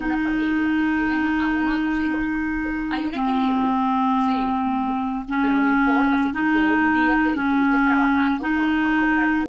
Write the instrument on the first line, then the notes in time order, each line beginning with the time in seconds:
clarinet
0.00 D#4
3.14 C4
5.28 C#4
6.33 D#4
7.35 C#4
8.41 D#4